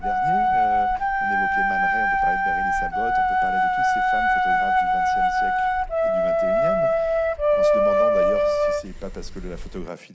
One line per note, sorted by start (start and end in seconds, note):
0.00 0.98 F#5
0.99 2.90 G5
2.90 5.85 F#5
5.89 7.36 E5
7.37 8.84 D5